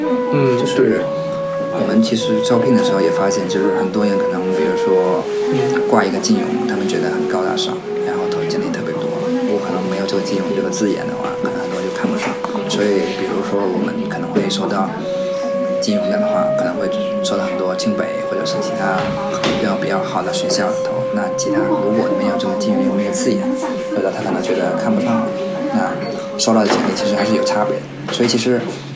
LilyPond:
\new Staff \with { instrumentName = "horn" } { \time 4/4 \tempo 4 = 69 b'4 cis''4. b'4. | ais'8 b'8 ais'4 gis'4 fis'4~ | fis'4 gis'4 b'2~ | b'1~ |
b'4~ b'16 cis''4 dis''4 cis''8.~ | cis''2.~ cis''16 c''8.~ | c''1 | cis''2. c''4 | }